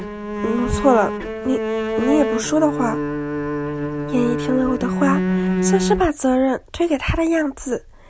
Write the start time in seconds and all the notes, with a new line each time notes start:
0.00 G#3
1.23 A3
2.44 D3
4.79 F#3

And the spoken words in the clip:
：“弄错了，你你也不说的话。”燕姨听了我的话，像是把责任推给他的样子，